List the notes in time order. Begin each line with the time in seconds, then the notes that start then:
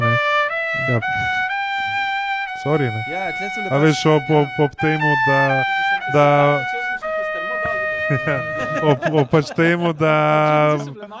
0.00 D5
0.49 E5
1.01 F#5
1.49 G5
2.47 F#5
4.78 G5
5.00 A5
5.49 G5
6.00 F#5
7.01 D#5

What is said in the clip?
Ne? Ja. Ja. Sorry, ne. Ja, so A veš, ob, ob, ob temu, da, Da- Če smo šli pa strmo dol, vidiš. ob, ob pač temu, da,